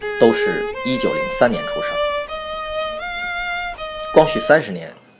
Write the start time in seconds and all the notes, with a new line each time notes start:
0.01 G#4
0.73 C5
1.51 D5
2.28 D#5
2.99 F5
3.77 D#5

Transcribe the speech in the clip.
都是一九零三年出生。光绪三十年，